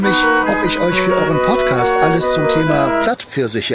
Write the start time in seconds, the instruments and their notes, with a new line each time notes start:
0.00 bassoon B3, clarinet D#4, oboe F#4, flute B4
0.21 bassoon A#3
0.41 bassoon G#3, oboe G#4
0.65 oboe B4
0.89 bassoon F#3, clarinet F#4, flute C#5
1.08 oboe A#4
1.30 bassoon B3, oboe B4, flute D#5
1.55 flute E5
1.74 bassoon A#3, oboe C#5, flute F#5
2.19 bassoon B3, oboe B4, flute D#5
2.41 bassoon A#3
2.62 bassoon G#3, clarinet E4, flute E5
2.86 oboe A#4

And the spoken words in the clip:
mich, ob ich euch für euren Podcast alles zum Thema Plattpfirsiche